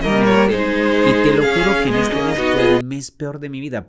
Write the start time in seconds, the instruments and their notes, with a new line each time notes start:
0.00 cello G3, viola A#3, violin A#4 D#5
0.25 violin C#5
0.50 cello G#3, viola D#4, violin G#4 C5
1.40 viola C#4, cello C#4, violin F5
1.87 cello G#3, viola B3, violin D#5
2.09 cello A#3, viola C#4
2.36 cello B3, viola D#4, violin F#4
2.56 viola F4, violin G#4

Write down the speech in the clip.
no medité. Y te lo juro que en este mes fue el mes peor de mi vida